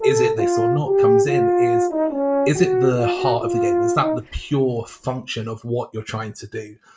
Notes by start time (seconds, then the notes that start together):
0.00 A4
0.38 F4
0.85 G4
1.26 F4
1.91 D#4
2.09 C#4
2.54 F#4
2.98 F4
3.17 F#4
3.41 F4
4.00 D#4